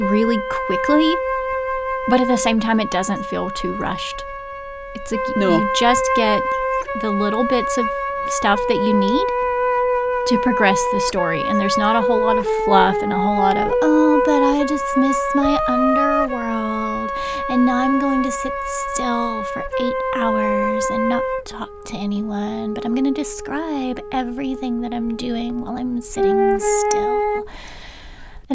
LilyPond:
\new Staff \with { instrumentName = "flute" } { \time 4/4 \tempo 4 = 70 c''2. cis''4~ | cis''2 c''2 | cis''2 b'2~ | b'4 cis''4 b'8 a'8 gis'4 |
b'4 cis''4 dis''4 cis''4~ | cis''2. c''4~ | c''4 gis'2.~ | gis'2~ gis'8 g'8 gis'4 | }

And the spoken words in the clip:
really quickly, but at the same time, it doesn't feel too rushed. It's like No. you just get the little bits of stuff that you need to progress the story. And there's not a whole lot of fluff and a whole lot of, oh, but I dismissed my underworld and now I'm going to sit still for eight hours and not talk to anyone, but I'm going to describe everything that I'm doing while I'm sitting still. That